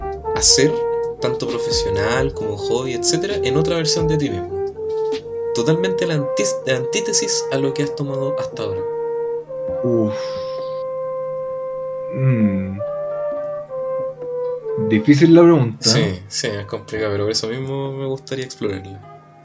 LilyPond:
\new Staff \with { instrumentName = "horn" } { \time 4/4 \tempo 4 = 127 g'8 a'8 ais'4. a'8 ais'4~ | ais'4 a'8 g'8 f'4 g'4 | a'4 f'8 g'8 a'4 ais'4~ | ais'4 c''4 ais'2~ |
ais'4 c''4 ais'2 | c''1~ | c''2. d''4~ | d''4 c''4 b'4 a'4 | }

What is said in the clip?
hacer, tanto profesional como hobby, etcétera, en otra versión de ti mismo? Totalmente la, antítesis a lo que has tomado hasta ahora. Uf. Mm. Difícil la pregunta. Sí, sí, es complicado, pero por eso mismo me gustaría explorarla.